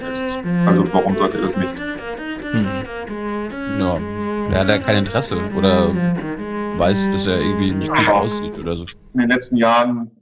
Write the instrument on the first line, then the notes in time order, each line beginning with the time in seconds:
cello
0.00 C4
0.44 F3
0.86 A#3
1.10 A3
1.31 A#3
1.53 C4
1.76 D4
1.98 A#3
2.17 D#4
2.42 D4
2.63 C4
2.85 A#3
3.08 G#3
3.51 C#4
3.97 G#3
4.61 C#4
4.82 C4
5.06 A#3
5.28 G#3
5.50 G3
5.94 F3
6.20 D#3
6.37 G#3
6.83 G3
7.25 G#3
7.70 D#3
8.16 G#3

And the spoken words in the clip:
ist. Also warum sollte er das nicht? Hm. Ja, vielleicht hat er kein Interesse oder weiß, dass er irgendwie nicht gut aussieht oder so. In den letzten Jahren